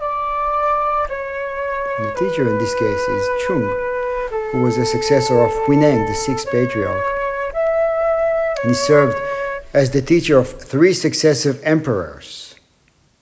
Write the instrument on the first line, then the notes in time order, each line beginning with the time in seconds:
flute
0.00 D5
1.09 C#5
2.15 B4
4.30 A4
6.45 C#5
7.52 E5
8.56 C#5